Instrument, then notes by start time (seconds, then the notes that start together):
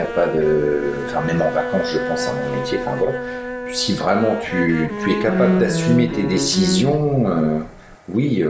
cello
0.00 A#3
0.43 B3
4.06 A#3
4.48 B3
4.70 A#3
4.89 G#3
5.27 F#3
5.68 E3
6.11 C#3
6.52 F#3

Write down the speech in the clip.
a pas de... Enfin, même en vacances, je pense à mon métier. Enfin, voilà. Si vraiment tu, es capable d'assumer tes décisions, euh, oui,